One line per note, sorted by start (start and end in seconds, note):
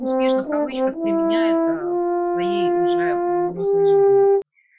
0.00 0.44 C4
0.46 0.68 D4
0.69 0.91 C4
0.92 1.78 E4
1.78 3.55 F4
3.55 4.42 G4